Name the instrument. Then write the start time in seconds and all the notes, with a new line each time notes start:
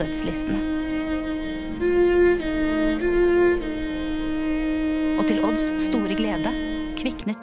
viola
0.02 D#4
1.80 F4
2.39 D#4
3.00 F4
3.60 D#4